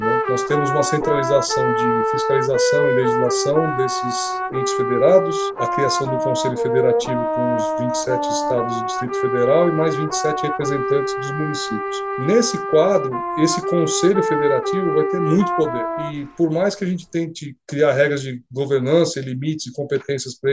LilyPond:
\new Staff \with { instrumentName = "trombone" } { \time 4/4 \tempo 4 = 119 a'8 g'8 fis'4 e'4 a'4~ | a'4 b'4 a'8 g'8 fis'4~ | fis'4 g'2 f'4 | dis'4 ais4 dis'2 |
d'4 fis'4 g'2 | fis'4 g'2.~ | g'2 f'4 g'4 | a'4 g'4. f'8 e'4 | }